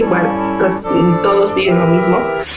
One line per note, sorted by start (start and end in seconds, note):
0.00 0.83 G3
0.00 0.81 C#4
0.00 0.81 E4
0.00 0.82 A4
0.81 1.65 F3
0.81 1.63 D4
0.81 1.63 A4
0.81 1.63 D5
1.63 2.44 E3
1.63 2.44 G4
1.63 2.44 A#4
1.63 2.44 E5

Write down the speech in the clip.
igual todos viven lo mismo,